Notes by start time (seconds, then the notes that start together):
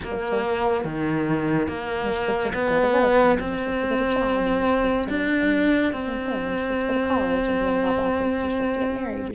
0.03 A#3
0.84 D#3
1.68 A#3
2.54 B3
3.39 C4
5.09 D4
5.92 C4